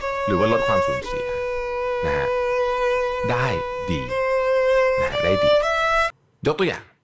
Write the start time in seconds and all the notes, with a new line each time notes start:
0.00 C#5
1.04 B4
4.08 C5
5.12 D5
5.62 E5